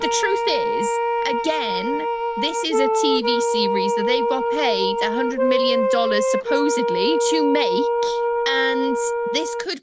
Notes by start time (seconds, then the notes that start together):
0.00 A#4
2.69 A4
3.20 A#4
5.36 C5
6.44 A#4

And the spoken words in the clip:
the truth is, again, this is a TV series that they've got paid a $100 million supposedly to make and this could